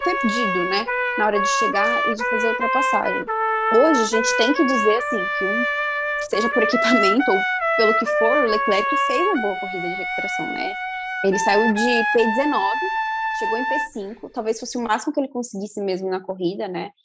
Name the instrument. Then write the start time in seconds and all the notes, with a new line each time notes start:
trumpet
0.00 C#5
0.86 B4
1.33 C#5
1.73 D5
2.19 B4
2.59 C5
3.03 B4
3.27 A4
4.11 B4
4.55 C#5
4.98 D5
6.32 C#5
6.52 D5
6.72 E5
7.19 F#5
7.60 E5
8.05 D5
8.47 C#5
9.34 F#5
11.31 A5
11.75 G#5
12.18 A5